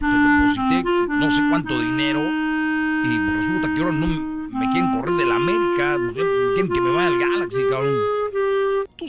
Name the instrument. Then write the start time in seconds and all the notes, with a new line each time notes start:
clarinet
0.01 D4
0.55 C4
0.83 F4
1.07 D4
1.63 D#4
4.50 C4
5.03 F4
6.15 G4
6.66 F4
7.50 G4
7.76 G#4
8.31 G4